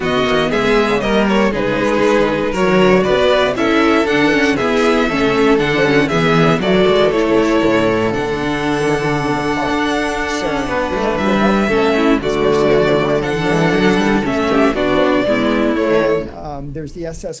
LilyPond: <<
  \new Staff \with { instrumentName = "violin" } { \time 4/4 \tempo 4 = 118 dis''4 e''4 dis''8 cis''8 b'4~ | b'4 cis''4 d''4 e''4 | fis''4 e''2 fis''4 | e''4 d''4 cis''2 |
fis''1~ | fis''2 e''2 | d''2 fis''2 | e''4 d''2 cis''4 | }
  \new Staff \with { instrumentName = "violin" } { \time 4/4 fis'4 gis'4 ais'4 gis'4~ | gis'4 ais'4 b'4 a'4~ | a'4 gis'4 a'2 | gis'4 a'2.~ |
a'1~ | a'4 b'2 a'8 e'8 | fis'2 a'2~ | a'8 g'8 fis'4 e'2 | }
  \new Staff \with { instrumentName = "viola" } { \time 4/4 b2 ais4 dis'4~ | dis'4 fis'2 e'4 | d'8 cis'8 b4 cis'4 d'8 cis'8 | b4 fis'4 e'2 |
d'1~ | d'2. cis'4 | a2 d'2 | cis'4 d'4 b4 a4 | }
  \new Staff \with { instrumentName = "cello" } { \time 4/4 b8 ais8 gis4 g4 gis4~ | gis4 fis4 b4 cis'4 | d'4 e'4 a4 d4 | e4 fis8 gis8 a4 a,4 |
d2. d'4~ | d'8 cis'8 b8 a8 g4 a4 | d2~ d8 e8 fis8 g8 | a4 b4 gis4 a4 | }
>>